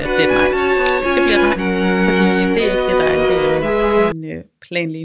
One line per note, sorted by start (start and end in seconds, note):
0.00 0.51 D4
0.00 1.03 F#4
0.00 0.55 B4
0.00 0.28 F#5
0.28 0.51 G#5
0.51 0.76 C#4
0.51 1.34 C#5
0.51 1.02 A5
0.76 1.02 B3
1.03 1.55 C#4
1.03 1.54 F4
1.03 1.54 G#5
1.34 1.57 B4
1.55 2.58 F#3
1.55 2.59 C#4
1.55 2.60 A#4
1.55 2.58 F#5
2.58 3.09 B3
2.58 3.62 F#4
2.58 4.12 B4
2.58 3.60 D#5
3.10 3.61 A#3
3.61 4.12 G#3
3.61 4.12 G#4
3.61 4.12 E5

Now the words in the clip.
at det er et nej. Det bliver et nej. Fordi det er ikke det, der er en del af min, min øh, plan lige